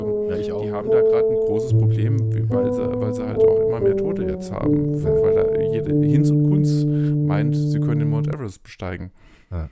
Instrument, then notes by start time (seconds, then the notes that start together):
tuba
0.00 G#3
0.85 A3
1.69 A2
2.50 B3
3.35 A3
3.80 G3
4.19 F#3
4.61 D3
5.04 A3
5.84 D3